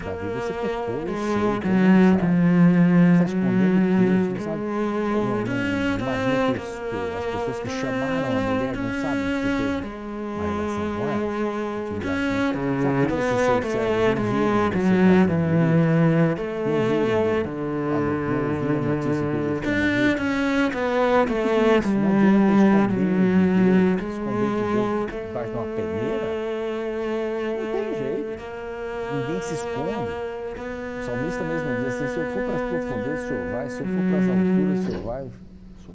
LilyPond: \new Staff \with { instrumentName = "cello" } { \time 4/4 \tempo 4 = 55 ais4 gis8 fis8 f4 fis4 | gis4 cis'8 c'8 ais4 c'4 | cis'4 gis2 cis'8 cis8 | b8 a8 gis8 fis8 e4 a4 |
d2 d'8 cis'8 b8 a8 | g4 fis4 gis4 a4~ | a2 ais2 | b2. fis4 | }